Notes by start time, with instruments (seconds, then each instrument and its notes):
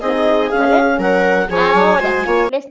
0.00 bassoon C4, horn D#4, viola G#4, clarinet D#5
0.50 horn C#4, bassoon C#4, clarinet F5
0.98 bassoon F#3, viola A#4, clarinet F#5
1.47 bassoon F3, horn G#4, viola C#5, clarinet G#5
1.73 bassoon F#3
2.00 bassoon G#3, horn F#4, viola C5
2.24 bassoon A#3, horn F4, viola C#5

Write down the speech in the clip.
sorpresa, ¿vale? Ahora, les